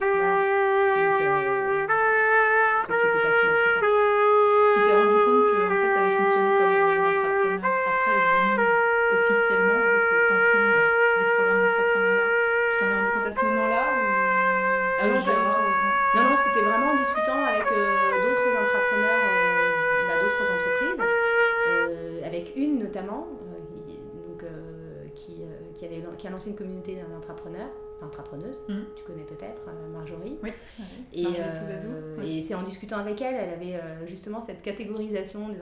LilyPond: \new Staff \with { instrumentName = "trumpet" } { \time 4/4 \tempo 4 = 63 g'2 a'4 ais'4 | gis'2 g'2 | c''4 ais'2.~ | ais'2 c''2 |
cis''2 dis''8 cis''8 b'4~ | b'2 ais'4 gis'4~ | gis'1~ | gis'1 | }